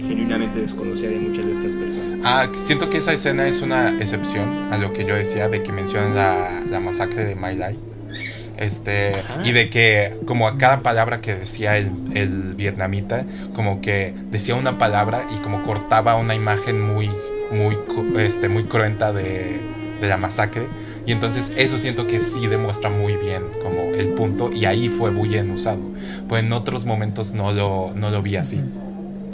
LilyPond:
\new Staff \with { instrumentName = "viola" } { \time 4/4 \tempo 4 = 74 c'4 f'2 g'4 | f'8 e'8 d'4 a'4 g'4 | f'4 e'2.~ | e'1~ |
e'2 d'2 | g'4 gis'4 f'4 dis'4~ | dis'2 cis'8 dis'8 f'8 g'8 | gis'4 a'4 f'2 | }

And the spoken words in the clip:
genuinamente desconocía de muchas de estas personas. Ah, siento que esa escena es una excepción a lo que yo decía de que mencionan la, la masacre de My Lai. Este, y de que como a cada palabra que decía el, el, vietnamita, como que decía una palabra y como cortaba una imagen muy, muy, este, muy cruenta de, de la masacre. Y entonces eso siento que sí demuestra muy bien como el punto y ahí fue muy bien usado. Pues en otros momentos no lo, no lo vi así.